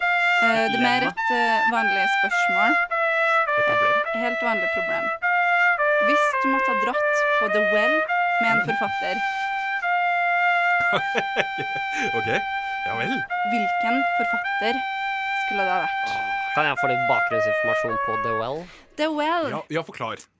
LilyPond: \new Staff \with { instrumentName = "trumpet" } { \time 4/4 \tempo 4 = 104 f''4 g''4 a''4 g''4 | f''4 e''4 d''4 e''4~ | e''4 f''4 d''4 c''4 | d''4 dis''4 f''4 g''4~ |
g''4 f''2 g''4~ | g''2. f''4~ | f''4 g''2.~ | g''4 f''4 dis''4 cis''4 | }